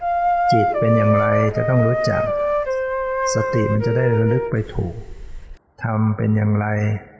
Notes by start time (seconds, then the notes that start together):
0.00 F5
0.74 D5
1.52 D#5
2.26 D5
2.65 C5
3.79 A#4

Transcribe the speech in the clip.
จิตเป็นอย่างไรจะต้องรู้จักสติมันจะได้ระลึกไปถูกธรรมเป็นอย่างไร